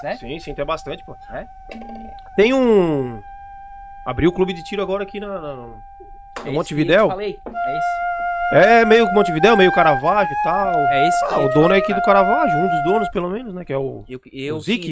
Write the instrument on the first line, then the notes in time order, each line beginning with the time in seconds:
flute
0.00 G5
7.52 F5
9.38 G5
10.01 G#5
10.63 F5
11.28 D#5
11.89 F5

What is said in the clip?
né? Sim, sim, tem bastante, pô. É? Tem um. Abriu o clube de tiro agora aqui na, na- na- É Montevidéu. eu falei. É esse. É meio Montevidéu, meio Caravaggio e tal. É esse Ah, o dono falei, é aqui do cara. Caravaggio, um dos donos, pelo menos, né? Que é o. Eu, eu o que Zik?